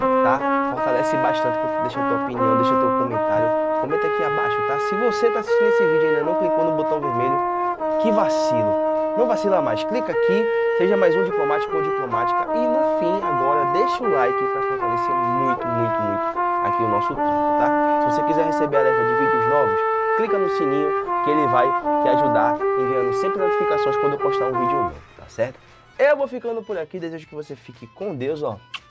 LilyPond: \new Staff \with { instrumentName = "trombone" } { \time 4/4 \tempo 4 = 77 c'8 cis'8 dis'4. cis'8 c'4 | dis'4 gis'2 ais'4 | dis'4 f'4 dis'2~ | dis'4 ais'4. gis'8 g'8 f'8 |
dis'4 f'4 g'4 f'4 | e'4 f'4 d'2 | a'2 g'4 f'4 | d'4 g'4 gis'4 g'8 f'8 | }